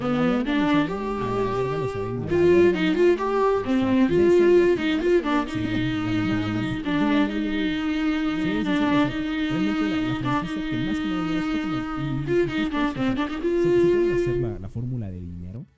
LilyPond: \new Staff \with { instrumentName = "viola" } { \time 4/4 \tempo 4 = 132 b4 d'4 g'2~ | g'4 f'4 dis'8 f'8 g'4 | c'4 f'4. dis'8 f'8 d'8 | dis'2. d'4 |
dis'2. d'4 | dis'2~ dis'8 d'8 dis'4~ | dis'2. f'8 dis'8 | d'8 c'8 d'16 dis'16 f'2~ f'8 | }